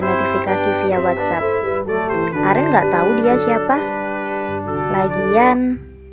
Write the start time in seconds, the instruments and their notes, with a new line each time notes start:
0.00 tuba C4, trombone E4, horn G4, trumpet C5
0.45 tuba B3, trombone D4, trumpet G5
0.91 trombone C4, tuba C4, trumpet E5
1.16 tuba B3, trombone D4
1.38 tuba A3, trombone E4, horn C5
1.62 tuba G3, horn B4
1.85 tuba F#3, trombone A3, horn A4, trumpet D5
2.07 tuba E3, horn G4, trumpet C5
2.31 tuba D3, trombone D4, horn F#4, trumpet B4
2.55 trumpet C5
2.79 tuba G3, horn G4, trumpet B4
3.23 tuba F#3, trumpet A4, horn A4
3.70 tuba G3, horn G4, trumpet B4
4.63 tuba D3, horn F#4, trumpet A4
5.09 tuba F#3, horn A4, trumpet D5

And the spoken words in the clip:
notifikasi via WhatsApp. Aren nggak tahu dia siapa. Lagian,